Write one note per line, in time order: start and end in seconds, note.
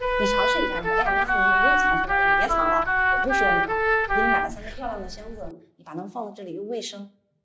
0.00 0.81 B4
0.84 1.04 A4
1.05 1.25 G4
1.27 2.07 F#4
2.07 2.47 G4
2.48 2.85 E4
2.85 3.26 F#4
3.29 3.67 G4
3.67 4.08 A4
4.08 4.49 G4